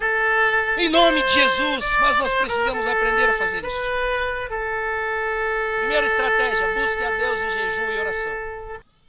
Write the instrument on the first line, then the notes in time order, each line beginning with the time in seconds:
oboe
0.00 A4
0.93 C5
1.79 D5
2.24 C5
2.48 A#4
2.73 A4
3.63 B4
4.49 A4